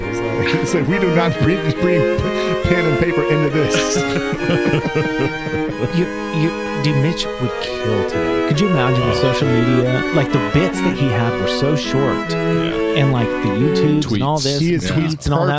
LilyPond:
<<
  \new Staff \with { instrumentName = "violin" } { \time 4/4 \tempo 4 = 137 ais'2 dis''2 | c''4 dis''4 f''4 cis''4 | dis''4 f''8 fis''8 gis''4 g''4~ | g''4 gis''2.~ |
gis''8 dis''2 e''4 cis''8~ | cis''8 d''4 e''4 fis''4 e''8~ | e''8 fis''8 d''2 e''4~ | e''4 cis''4 b'4 a'4 | }
  \new Staff \with { instrumentName = "violin" } { \time 4/4 f'2 ais'4 gis'8 g'8 | gis'4 c''2 ais'4 | gis'2 ais'2~ | ais'4 b'2.~ |
b'2 a'8 gis'4 cis''8~ | cis''4 b'8 a'8 g'8 fis'4 b'8 | cis''8 ais'8 fis'2 e'4 | gis'4 a'4 fis'2 | }
  \new Staff \with { instrumentName = "viola" } { \time 4/4 cis'4. c'8 ais4 dis'4~ | dis'8 f'8 fis'4 f'2 | dis'4 cis'8 dis'8 f'4 dis'4~ | dis'1~ |
dis'8 gis'4 fis'4 e'4 fis'8~ | fis'4. e'4 d'4. | cis'4 b2. | e'2 d'4 cis'4 | }
  \new Staff \with { instrumentName = "cello" } { \time 4/4 ais,4 ais8 gis8 g8 f8 dis4 | gis2 a4 ais4 | c'4 cis'4 d'4 dis'4 | dis4 gis2.~ |
gis4 ais8 b2 ais8~ | ais8 b4 cis'4 d'8 b8 gis8 | ais8 fis8 b2 gis4 | e4 a4 b4 fis4 | }
>>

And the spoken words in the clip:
It's like, it's like we do not bring, bring p- pen and paper into this. you're, you're, dude, Mitch would kill today. Could you imagine with oh. social media? Like the bits that he had were so short. Yeah. And like the YouTubes and all Tweets. this, He is- and tweets and all that.